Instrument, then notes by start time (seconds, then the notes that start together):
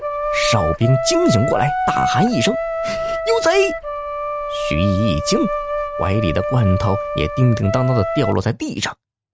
flute
0.00 D5
0.80 E5
1.53 F#5
2.30 E5
3.82 D5
7.61 E5